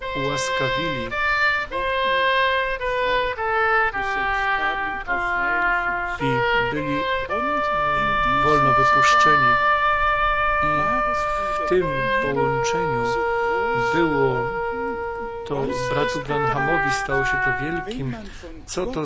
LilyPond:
\new Staff \with { instrumentName = "oboe" } { \time 4/4 \tempo 4 = 107 c''2 d''4 c''4~ | c''4 b'4 a'4 g'4~ | g'4 f'2 ais'4 | c''4 d''2.~ |
d''1~ | d''4 c''4 ais'2~ | ais'1 | b'4 a'8 g'4 fis'4. | }